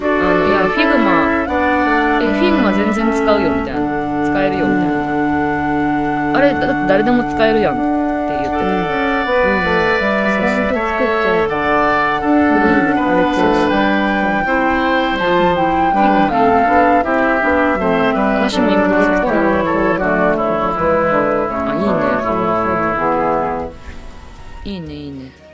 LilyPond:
<<
  \new Staff \with { instrumentName = "flute" } { \time 4/4 \tempo 4 = 81 d''4 e''4 fis''4 e''4~ | e''4 fis''2.~ | fis''1~ | fis''4. e''2 fis''8~ |
fis''2~ fis''8 g''4.~ | g''8 a''8 g''4 f''4 e''4~ | e''4 d''4 cis''4 d''8 cis''8 | b'4 cis''2 gis'4 | }
  \new Staff \with { instrumentName = "oboe" } { \time 4/4 a'2 d''4 b'4 | a'1~ | a'2.~ a'8 d''8~ | d''2~ d''8 cis''4 d''8~ |
d''8 a'4 b'2 c''8~ | c''4. b'8 a'4 g'4 | c''8 b'8 a'8 fis'8 g'8 a'8 fis'8 e'8~ | e'4. d'8 e'2 | }
  \new Staff \with { instrumentName = "clarinet" } { \time 4/4 fis'4 e'4 d'2 | cis'4 d'2.~ | d'2.~ d'8 a'8~ | a'8 b'2 a'4.~ |
a'8 d'2. e'8~ | e'8 f'8 e'8 d'8 c'8 d'8 e'8 d'8 | c'4 d'4 e'4 a4 | gis4 a2 b4 | }
  \new Staff \with { instrumentName = "bassoon" } { \time 4/4 d'4 cis'4 b8 a8 g4 | a4 d2.~ | d2~ d8 d'4. | cis'8 b8 a8 g4 a4 d8~ |
d8 d'8 cis'8 b8 a8 g4 c'8~ | c'8 f4 g8 a8 b8 c'8 b8 | a8 g8 fis4 e4 d4 | e8 d8 cis8 b,8 a,4 e4 | }
>>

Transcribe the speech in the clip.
「あのいやうん。Figma え Figma 全然使うよ」みたいな「使えるよ」みたいな、うん。あれだって誰でも使えるやんって言ってた、うん。うんうん。アカウント作っちゃえばフリーである程度そうそう。使えるしね。ね。うん。あ Figma いいねあれ 結構。うん。私も今ディレクタパソコンーもコーダーもデザイナーもあいいね。一緒に作業できるから。いいねいいね。